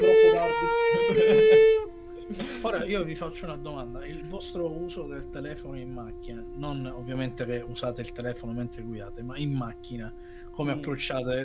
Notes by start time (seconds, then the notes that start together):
0.00 A4
0.41 A#4
1.14 A4
1.84 F4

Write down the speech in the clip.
troppo tardi. Ora io vi faccio una domanda: il vostro uso del telefono in macchina, non ovviamente che usate il telefono mentre guidate, ma in macchina, come Mm. approcciate